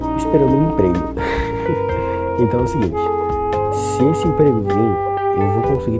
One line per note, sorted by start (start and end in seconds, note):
0.00 1.14 D#4
1.15 2.88 A#4
2.89 4.61 G#4
4.61 5.75 G4